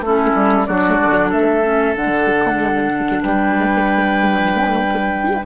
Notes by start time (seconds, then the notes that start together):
0.00 A3 C#4 E4 A4
0.34 G3
0.65 F#3 D4 F#4 D5
1.01 D3
1.29 A3 A4 E5
1.62 C#4
1.95 D3 D4 F#5
3.22 G3 B4 G5